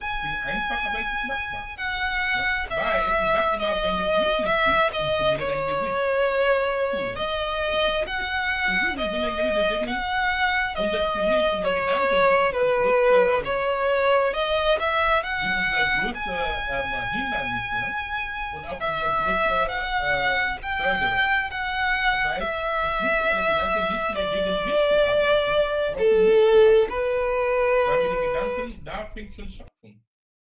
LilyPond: \new Staff \with { instrumentName = "violin" } { \time 4/4 \tempo 4 = 67 gis''2 fis''4 e''4 | dis''4 e''8 dis''8 cis''2 | dis''4 fis''4 dis''4 fis''4 | dis''4 cis''4 b'4 cis''4 |
dis''8 e''8 fis''4 gis''2~ | gis''4 e''4 fis''4 g''4 | fis''4 e''2 d''4~ | d''4 a'4 b'2 | }